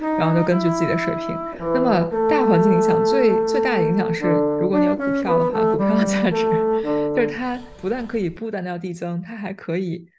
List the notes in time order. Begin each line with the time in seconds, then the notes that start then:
0.00 D#4
0.50 E4
1.59 E3
2.10 A3
4.19 D3
4.70 D4
4.97 C#4
5.25 B3
5.51 A3
5.77 G3
6.30 A3
6.82 D3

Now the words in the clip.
然后就根据自己的水平。那么大环境影响最最大的影响是，如果你有股票的话，股票的价值就是它不但可以不单调递增，它还可以。